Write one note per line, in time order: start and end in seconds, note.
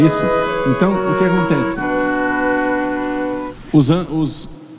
0.00 0.90 E3
0.00 0.89 G#4
0.00 0.88 B4
0.00 0.45 D#5
0.46 1.78 C#5
0.89 1.75 F#3
0.89 1.32 F#4
0.89 1.75 A#4
1.32 1.76 E4
1.75 3.52 B2
1.75 3.53 D4
1.75 3.51 F#4
1.75 3.56 B4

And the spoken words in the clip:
isso? Então, o que acontece? Os, os